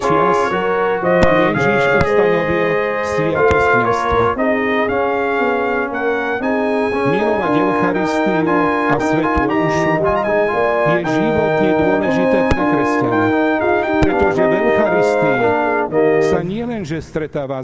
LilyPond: <<
  \new Staff \with { instrumentName = "trumpet" } { \time 4/4 \tempo 4 = 117 cis''2 dis''4 f''4 | dis''2~ dis''8 f''4 cis''8~ | cis''8 dis''4 f''2 fis''8~ | fis''8 gis''2. g''8~ |
g''8 gis''4 g''8 gis''8 ais''4 gis''16 ais''16 | gis''4. g''2 gis''8~ | gis''4. g''4 f''8 g''8 f''8 | dis''4 f''2 dis''4 | }
  \new Staff \with { instrumentName = "horn" } { \time 4/4 gis'4 ais'4 c''4 cis''4 | c''2.~ c''8 ais'8~ | ais'8 gis'2. ais'8~ | ais'8 gis'2 ais'4.~ |
ais'2~ ais'8 dis''4.~ | dis''8 d''4 ais'2 c''8~ | c''8 ais'2 gis'8 g'4~ | g'4 c''4 ais'8 gis'8 g'4 | }
  \new Staff \with { instrumentName = "trombone" } { \time 4/4 f'4 fis'2 gis'4~ | gis'2~ gis'8 f'4.~ | f'8 dis'4 cis'2~ cis'8~ | cis'8 dis'4 cis'8 dis'8 f'4 dis'8~ |
dis'8 f'4 dis'8 f'8 g'4 f'8 | dis'8 f'4 dis'2~ dis'8~ | dis'8 f'4. dis'4. d'8 | dis'2 d'4 ais4 | }
  \new Staff \with { instrumentName = "tuba" } { \time 4/4 cis'4 fis4 f8 dis8 cis4 | gis2~ gis8 a4 ais8~ | ais8 c'4 cis'4 b4 ais8~ | ais8 c'4 cis'4 d'4 dis'8~ |
dis'8 d'4 dis'4 dis8 e8 g8 | gis8 ais4 dis4 dis'8 d'8 c'8~ | c'8 d'4 dis'4 f'8 dis'8 b8 | c'8 ais8 gis4 ais4 dis4 | }
>>